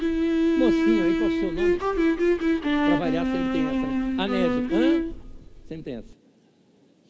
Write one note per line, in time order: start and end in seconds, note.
0.00 1.56 E4
1.56 1.77 F4
1.80 1.97 G4
1.97 2.18 E4
2.18 2.39 F4
2.40 2.61 E4
2.63 3.01 D4
3.01 4.26 C4
4.27 4.68 B3
4.70 5.11 E4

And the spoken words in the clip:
Mocinho aí, qual é o seu nome? Para variar, sempre tem essa, né? Anésio. Hã? Sempre tem essa